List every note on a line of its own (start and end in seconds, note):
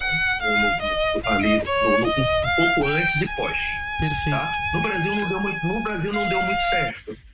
0.00 0.39 F#5
0.39 0.79 F5
0.79 1.20 D#5
1.23 1.41 F5
1.41 1.61 D#5
1.65 2.04 C#5
2.04 2.44 D#5
2.44 2.82 F5
2.82 3.22 G5
3.26 6.09 G#5
6.13 6.90 F5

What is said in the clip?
No, no- no- ali, no- no- um, um pouco antes e pós. Perfeito. Tá? No Brasil não deu muito, no Brasil não deu muito certo.